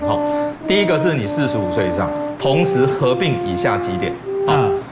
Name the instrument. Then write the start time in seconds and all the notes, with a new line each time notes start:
horn
0.00 D4
0.60 D#4
1.20 D4
2.38 G4
2.98 F4
4.23 G4